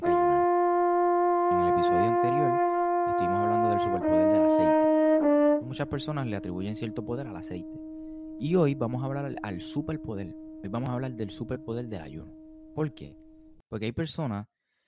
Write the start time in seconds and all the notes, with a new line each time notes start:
0.02 F4
4.01 D#4
5.21 D4
5.60 D#4